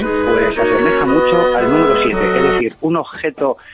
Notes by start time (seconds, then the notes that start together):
0.00 G#3 D#4 G#4 B4
0.29 E4
0.52 A#3 D#4 F#4 C#5
0.81 C#4
1.03 B3 D#5
1.57 G#3 G#4 E5
2.10 F#3 F#4 A4 D#5